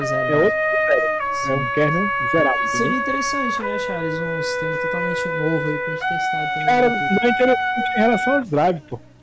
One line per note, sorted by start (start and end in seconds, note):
0.00 1.19 D#5
1.19 3.59 C#5
3.62 6.01 B4
6.01 8.41 F#5